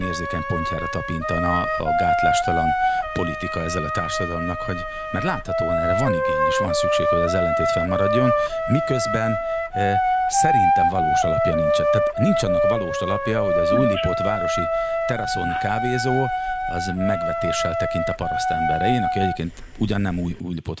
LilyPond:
\new Staff \with { instrumentName = "flute" } { \time 4/4 \tempo 4 = 99 cis''2 dis''4 f''4 | fis''4 dis''2.~ | dis''4 e''4 c''4 d''4 | e''4 d''4 e''2 |
fis''4 g''4 fis''8 e''8 d''4 | e''8 d''8 cis''4 d''4 e''4~ | e''4 fis''2. | e''2 fis''2 | }